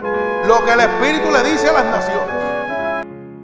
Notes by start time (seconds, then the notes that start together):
0.00 G#3 F4 B4 G#5
0.77 F#3 F#4 A4 A5
1.15 G#3 B4
1.53 A3 C#5
1.91 F#3
2.27 B3 D5 G#5
2.68 C#4 E4 E5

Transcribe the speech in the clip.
lo que el Espíritu le dice a las naciones.